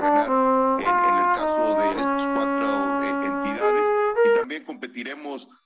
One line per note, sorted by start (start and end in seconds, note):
0.00 0.26 D4
0.26 0.82 C4
0.85 1.38 F4
1.38 1.94 D#4
1.95 3.60 C#4
3.60 4.15 G#4
4.15 4.43 A#4